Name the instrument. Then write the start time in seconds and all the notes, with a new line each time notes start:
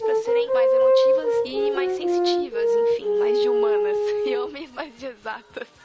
horn
0.00 A4
0.25 A#4
0.47 C5
1.23 A#4
1.52 G#4
1.74 F#4
1.99 F4
2.51 A#4
3.02 G#4